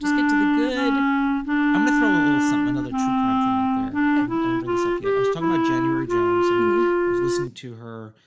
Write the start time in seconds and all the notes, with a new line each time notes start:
0.00 D4
0.72 C#4
1.44 D4
2.90 C4
3.91 D4
4.27 E4
4.64 F4
5.01 G4
5.36 E4
6.06 F4